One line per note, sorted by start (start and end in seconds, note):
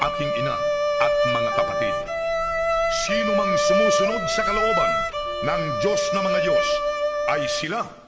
0.00 2.03 D5
2.07 3.08 E5
3.08 4.10 D5
4.10 5.11 E5
5.12 7.64 D5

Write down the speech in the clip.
aking ina at mga kapatid. Sino mang sumusunod sa kalooban ng Diyos na mga Diyos, ay sila